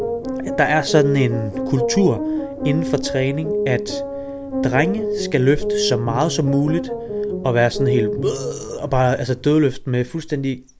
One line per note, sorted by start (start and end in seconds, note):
0.00 0.21 A#3
0.23 0.45 C4
0.46 0.87 C#4
0.87 1.30 G#3
1.30 1.51 C#4
1.53 1.75 C4
1.76 2.16 A#3
2.16 2.36 D#4
2.36 2.58 C#4
2.60 3.02 C4
3.02 3.43 C#4
3.43 3.86 G#3
3.88 4.51 C#4
4.51 4.72 C4
4.74 4.95 A#3
4.96 5.17 G#3
5.17 5.59 F#3
5.59 6.02 G#3
6.05 6.44 C#3
6.44 6.65 C#4
6.66 6.87 C4
6.87 7.08 A#3
7.08 7.29 G#3
7.30 7.72 F#3
7.74 8.17 G#3
8.17 8.60 C#3